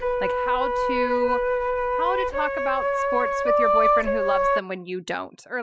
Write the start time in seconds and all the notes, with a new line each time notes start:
0.00 B4
2.31 C#5
3.45 D5
4.04 C#5